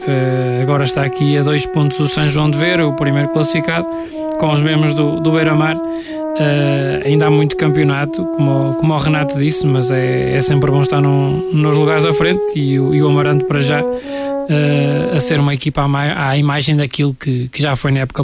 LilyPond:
\new Staff \with { instrumentName = "horn" } { \time 4/4 \tempo 4 = 124 fis'1~ | fis'4 e'2.~ | e'8 dis'4 e'2~ e'8~ | e'8 dis'4 e'8 fis'8 gis'4 fis'8~ |
fis'8 e'2 cis'4 fis'8~ | fis'1 | gis'2 fis'2 | b4 cis'4 b2 | }